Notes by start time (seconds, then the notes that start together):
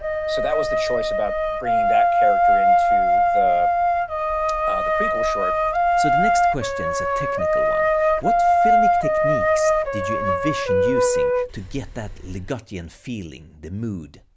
0.00 D#5
1.62 F5
4.08 D#5
5.72 F5
6.59 C#5
7.37 D#5
8.23 F5
9.01 D#5
9.84 C#5
10.66 B4